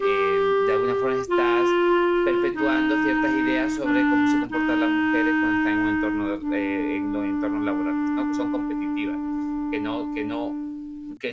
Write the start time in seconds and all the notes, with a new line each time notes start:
0.00 G4
1.28 F4
2.53 D#4
3.82 D4
4.49 D#4
6.38 D4